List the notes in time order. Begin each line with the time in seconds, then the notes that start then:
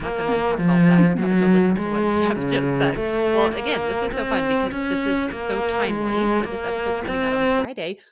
0.01 A#3
0.57 F3
1.17 F#3
1.77 G#3
2.35 C#3
2.96 A3
3.51 A#3
4.12 C4
4.71 C#4
5.31 A#3
5.87 G#3
6.44 A#3
7.07 C4